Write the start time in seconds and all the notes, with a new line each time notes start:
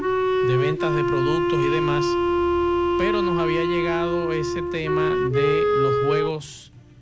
0.00 F#4
0.76 F4
4.83 F#4
5.30 G#4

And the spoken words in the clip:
de ventas de productos y demás, pero nos había llegado ese tema de los juegos